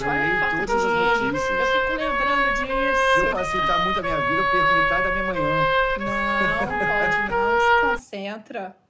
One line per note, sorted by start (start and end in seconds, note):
0.00 0.67 G#4
0.68 1.33 A#4
1.33 1.99 C5
1.99 2.66 C#5
2.68 3.35 C5
3.36 4.02 D#5
4.02 5.34 C#5
5.34 5.99 C5
5.99 6.65 C#5
6.69 7.30 G#4
7.30 7.96 A#4